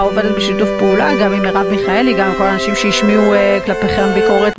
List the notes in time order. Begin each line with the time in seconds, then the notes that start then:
0.00 G3 G4 B4 D5
1.80 C4 C5 E5
2.73 B3
3.61 A3 A4 F#5